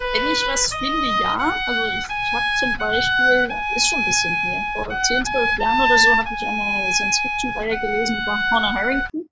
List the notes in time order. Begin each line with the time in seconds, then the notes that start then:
0.00 B4
0.70 D#5
1.38 F#5
2.08 G#5
2.79 F#5
3.49 G#5
4.89 F#5
5.25 G#5
5.59 A5
6.25 G#5
7.69 F#5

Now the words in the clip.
Wenn ich was finde, ja. Also ich, ich habe zum Beispiel, ist schon ein bisschen her, vor 10, 12 Jahren oder so habe ich eine Science-Fiction-Reihe gelesen über Hannah Harrington.